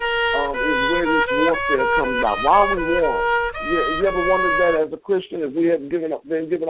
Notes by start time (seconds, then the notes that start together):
0.00 A#4
0.53 B4
1.04 A#4
1.26 B4
1.52 C#5
1.77 A#4
2.02 B4
2.25 D#5
2.51 C#5
2.76 B4
3.02 A#4
3.53 D#5
4.04 C#5